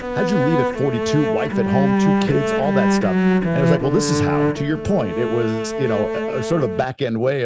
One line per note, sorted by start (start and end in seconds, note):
0.00 0.74 B3
0.74 1.49 A3
1.51 2.27 G3
2.31 2.63 A3
2.63 3.01 G3
3.03 3.41 F#3
3.44 3.80 E3
3.80 4.55 D3
4.55 6.83 A3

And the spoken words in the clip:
How'd you leave at 42, wife at home, two kids, all that stuff? And it was like, well, this is how. To your point, it was, you know, a, a sort of a back end way